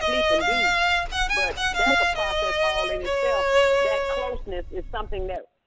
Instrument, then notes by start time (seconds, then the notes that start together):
violin
0.00 D#5
0.40 F5
1.11 F#5
1.29 G#5
1.57 F#5
1.74 F5
2.14 D#5
3.05 C#5